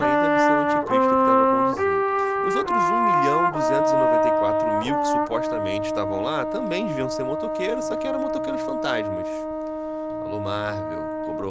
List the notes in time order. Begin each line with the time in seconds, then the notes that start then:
0.00 D4
0.89 C4
1.76 G4
2.65 F4
3.53 D#4
4.86 D4
5.29 D#4